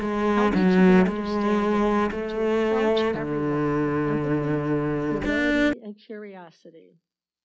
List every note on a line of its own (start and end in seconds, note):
0.00 0.52 G#3
0.54 1.06 F#3
1.07 2.10 G#3
2.11 3.14 A3
3.14 5.21 D3
5.25 5.73 D4